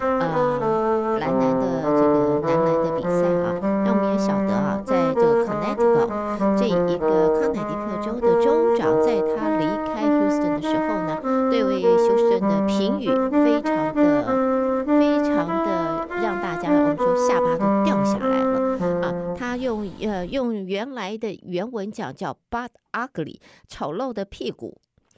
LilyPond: \new Staff \with { instrumentName = "bassoon" } { \time 4/4 \tempo 4 = 99 c'8 b8 a4 c4 d4 | e4 f4 g2 | c'8 ais8 gis8 ais8 gis8 g8 f8 dis8~ | dis8 gis4 ais4 dis4 dis'8~ |
dis'8 d'4 dis'4 c'4 ais8~ | ais8 g4 c'8 d'8 dis'8 d'8 c'8~ | c'8 d'4 e'4 f'4 d'8 | b4 g4 c'4 f4 | }